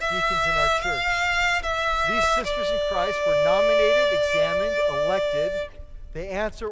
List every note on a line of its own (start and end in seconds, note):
0.00 0.81 E5
0.81 1.62 F5
1.62 2.43 E5
2.44 5.68 D5